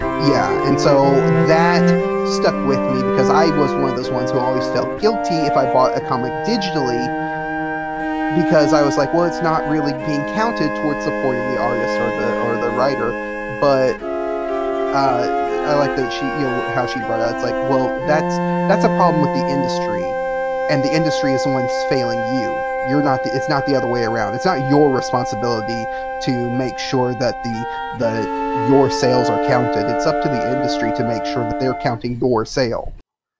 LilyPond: <<
  \new Staff \with { instrumentName = "flute" } { \time 4/4 \tempo 4 = 60 c''4 e''4 d''2 | c''4 f''4 g''2~ | g''2 gis''2~ | gis''2 e''4 f''8 g''8~ |
g''2 a''2 | g''1~ | g''1 | a''4 f''2. | }
  \new Staff \with { instrumentName = "violin" } { \time 4/4 g'4 c''2 b'4 | g'4 ais'2.~ | ais'2 c''2~ | c''2 gis'8 g'8 gis'4 |
cis''4 c''2.~ | c''1~ | c''2.~ c''8 ais'8 | a'1 | }
  \new Staff \with { instrumentName = "horn" } { \time 4/4 e'8 f'8 g'4. d'8 g'8 f'8 | dis'4 d'4 dis'2~ | dis'1~ | dis'2 f'2~ |
f'4 e'4 f'2 | e'1~ | e'1~ | e'4 d'2. | }
  \new Staff \with { instrumentName = "cello" } { \time 4/4 c8 d8 e8 f8 g2 | c4 ais4 dis2 | dis'4 b4 gis2~ | gis2 cis'4. c'8 |
ais4 c'4 f2 | c'1~ | c'1 | cis'4 d'2. | }
>>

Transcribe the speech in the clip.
Yeah, and so that stuck with me because I was one of those ones who always felt guilty if I bought a comic digitally because I was like, well, it's not really being counted towards supporting the artist or the or the writer, but uh, I like that she, you know, how she brought out. It's like, well, that's that's a problem with the industry and the industry is the one's failing you you're not the, it's not the other way around it's not your responsibility to make sure that the the your sales are counted it's up to the industry to make sure that they're counting your sale